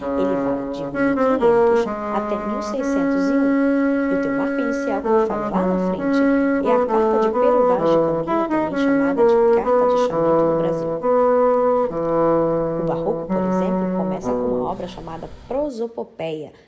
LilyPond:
\new Staff \with { instrumentName = "bassoon" } { \time 4/4 \tempo 4 = 131 cis2 cis'8 c'8 ais4 | gis2 cis'2~ | cis'2. a8 gis8 | fis4 cis'4. b8 a4 |
b4 e4 e'8 dis'8 cis'4 | ais4 b4 e2 | b2 e2~ | e4 fis2 b,4 | }